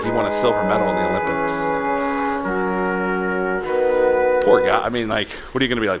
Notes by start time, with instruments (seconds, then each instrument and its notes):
0.00 bassoon G#3, trombone D#4, flute G#4, trumpet B4
0.61 bassoon F#3
1.21 bassoon E3, trombone C#4
1.82 bassoon C#3
2.43 bassoon F#3, flute F#4, trumpet A#4
3.63 bassoon D#3, trombone B3, trumpet B4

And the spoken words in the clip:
He won a silver medal in the Olympics. Poor guy. I mean, like, what are you going to be like?